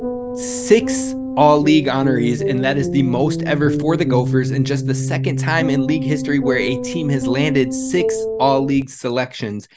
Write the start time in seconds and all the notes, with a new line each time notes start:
0.00 B3
0.80 C4
1.61 F#3
2.00 D3
2.38 G3
2.80 F3
3.20 E3
3.63 D3
4.01 C3
5.58 C4
6.41 B3
7.21 C4
7.96 A3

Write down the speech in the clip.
six all league honorees, and that is the most ever for the Gophers, and just the second time in league history where a team has landed six all league selections